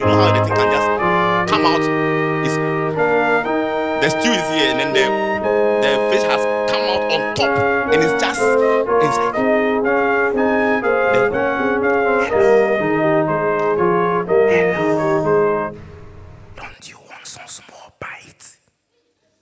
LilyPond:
<<
  \new Staff \with { instrumentName = "trumpet" } { \time 4/4 \tempo 4 = 122 gis'4 c''4 d''4 dis''4~ | dis''2 f''4 g''4~ | g''2 ais''4 gis''4~ | gis''2. f''4 |
fis''4 f''8 dis''8 cis''4 dis''4 | f''4 gis''4 f''4 fis''4 | f''4 dis''2 c''4 | cis''4 dis''4. cis''8 c''4 | }
  \new Staff \with { instrumentName = "horn" } { \time 4/4 dis'4 gis'2 ais'4~ | ais'1~ | ais'2. c''4~ | c''2. gis'4 |
ais'4 c''4 ais'4 gis'4~ | gis'2 c''4 cis''8 gis'8~ | gis'4 ais'4 gis'8 g'8 gis'4~ | gis'4 ais'4 gis'8 g'8 gis'4 | }
  \new Staff \with { instrumentName = "trombone" } { \time 4/4 c'4 dis'4 f'4 g'4~ | g'2 d'4 dis'4~ | dis'1~ | dis'2. cis'4~ |
cis'4 c'4 f'4 dis'4 | cis'4 dis'4 gis'4 cis'4~ | cis'8 c'8 ais4 dis'2 | f'4 ais4 dis'2 | }
  \new Staff \with { instrumentName = "tuba" } { \time 4/4 gis,4 gis4 f4 dis4~ | dis2 ais4 dis'4~ | dis'2 g4 gis4~ | gis2. cis'4 |
ais4 a4 ais4 c'4 | cis'4 c'4 ais8 gis8 ais8 c'8 | cis'4 g4 dis4 gis4 | f4 g8 f8 dis4 gis4 | }
>>